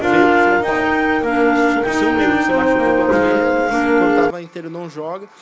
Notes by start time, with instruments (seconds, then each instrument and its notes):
0.00 double bass D4, clarinet F4 F5, horn A#4
0.60 double bass D#4, clarinet D#4 G5
1.21 double bass A#3, clarinet D4 F5
1.82 clarinet D#4 G5, double bass D#4
2.17 double bass D4
2.48 double bass C4, horn C5
2.78 double bass A#3
3.10 double bass G#3, clarinet F5
3.69 double bass A#3, clarinet D4, horn A#4
4.00 horn G#4